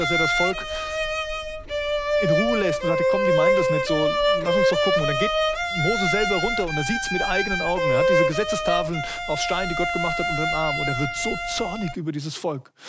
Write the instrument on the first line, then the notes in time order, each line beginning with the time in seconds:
violin
0.00 F5
0.53 D#5
1.69 D5
2.80 C5
3.86 D5
4.45 C5
4.72 D5
4.99 D#5
5.55 F5
6.66 G5
7.75 C5
8.31 D#5
8.93 F5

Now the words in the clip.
dass er das Volk in Ruhe lässt und sagt, komm, die meinen das nicht so, lass uns doch gucken. Und dann geht Mose selber runter und er sieht es mit eigenen Augen. Er hat diese Gesetzestafeln aus Stein, die Gott gemacht hat, unter dem Arm. Und er wird so zornig über dieses Volk.